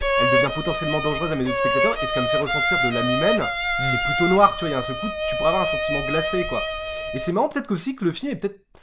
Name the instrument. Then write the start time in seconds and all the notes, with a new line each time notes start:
violin
0.01 C#5
0.46 D#5
1.45 C#5
1.95 D#5
2.46 F5
2.90 D#5
3.41 F5
4.40 D#5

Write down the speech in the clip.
Elle devient potentiellement dangereuse à mes deux spectateurs et ce qu'elle me fait ressentir de l'âme humaine Mm. est plutôt noir. Tu vois, il y a un seul coup, tu pourrais avoir un sentiment glacé, quoi. Et c'est marrant, peut-être qu'aussi que le film est peut-être.